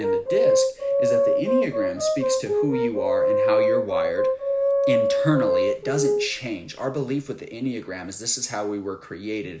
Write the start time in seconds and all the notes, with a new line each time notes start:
0.00 A#4
0.26 C5
0.78 C#5
1.45 C5
1.70 C#5
1.96 D#5
2.20 C5
2.45 G#4
2.69 A#4
2.94 C5
3.88 C#5
4.15 C5
4.37 C#5
5.32 C5
5.82 G#4